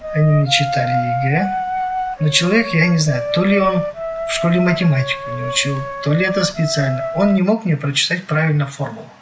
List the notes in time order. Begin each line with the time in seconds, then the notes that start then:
0.00 D#5
0.44 F5
1.28 F#5
2.16 C#5
3.05 D5
3.92 E5
4.79 C#5
6.08 D5
6.53 E5